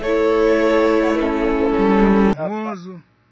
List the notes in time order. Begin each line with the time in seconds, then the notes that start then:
0.00 A3 E4 A4 C#5
1.18 C#4 A4
1.77 G3